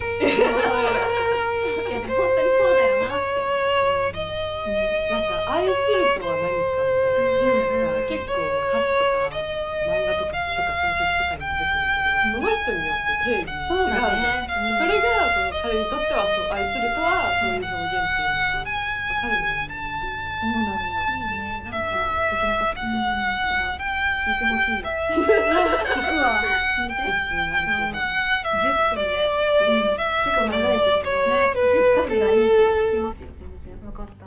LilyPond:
\new Staff \with { instrumentName = "violin" } { \time 4/4 \tempo 4 = 58 ais'2 c''4 cis''4 | dis''4. cis''8 c''2 | cis''4 dis''4 f''4 g''4 | gis''4 fis''4 f''4 dis''4 |
f''4 fis''4 gis''4 a''4~ | a''4 e''4 fis''4 g''4 | e''4 fis''4 g''4 fis''8 e''8 | d''4 e''8 d''8 cis''8 b'8 a'4 | }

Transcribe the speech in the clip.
すごい。いやでも本当にそうだよなって、うん。うん、なんか愛するとは何かみたいな、うんうんさ結構まあ歌詞とか漫画とか詩とか小説とかに出てくるけど、ん。その人によって定義違うじゃん。ね、うん。それがその彼にとってはそう愛するとはそういう表現っていうのが分かるのがまたいいよね。そうなのよ。いいね。なんか素敵な歌詞でうしょ、いん。や聞いてほしいよ。聞くわ。聞いて。10分あるけど。そう。10分で。ううん。ん結構長いけどね。ね。10分歌詞がいいから聞けますよ全然。分かった。